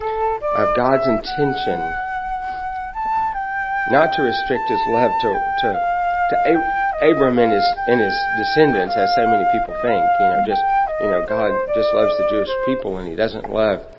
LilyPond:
\new Staff \with { instrumentName = "flute" } { \time 4/4 \tempo 4 = 149 a'4 d''4 e''4 fis''4~ | fis''2.~ fis''16 a''8.~ | a''16 g''2. a''8.~ | a''4~ a''16 g''4 f''4.~ f''16~ |
f''16 g''4 dis''4 f''4 g''8.~ | g''2 f''2 | dis''8 f''4. g''4 dis''4 | c''4 d''2 c''4 | }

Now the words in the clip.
of God's intention uh, not to restrict his love to, to, to Abram and his, and his descendants, as so many people think. You know, mm-hmm. just, you know, God just loves the Jewish people and he doesn't love